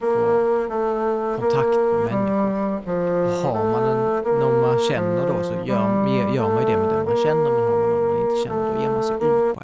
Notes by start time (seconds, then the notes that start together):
0.01 A#3
0.68 A3
1.40 A#3
2.09 G3
2.86 F3
3.52 A3
4.23 A#3
4.94 F3
5.67 G3
6.36 A3
7.05 A#3
8.48 A3
9.19 A#3